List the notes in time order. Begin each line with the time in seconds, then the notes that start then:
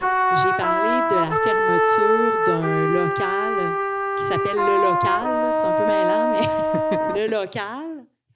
0.01 F#4
0.61 E4
1.30 A4
2.62 G4
4.56 F4
5.23 D#4